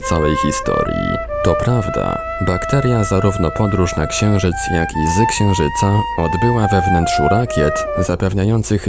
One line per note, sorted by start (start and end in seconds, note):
0.01 0.63 C5
0.63 0.84 D5
0.84 1.26 E5
1.27 1.67 D5
1.67 4.50 E5
4.50 4.92 G5
4.93 5.34 A5
5.34 6.17 A#5
6.17 6.59 A5
6.61 7.01 G5
7.01 7.43 F5
7.45 7.85 D#5
7.85 8.06 D5